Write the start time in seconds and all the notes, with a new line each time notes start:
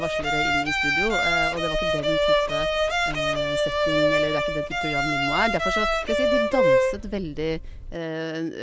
0.00 D#5
0.23 F5
0.65 G5
1.09 F5
1.57 D#5
2.03 D5
2.49 D#5
2.90 F5
3.14 D#5
3.35 D5
4.70 F5
5.58 E5
6.07 D5
6.51 C5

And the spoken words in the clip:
varslere inn i studio. Eh, og det var ikke den type eh, setting, eller det er ikke den type program Lindmo er. Derfor så kan jeg si de danset veldig eh,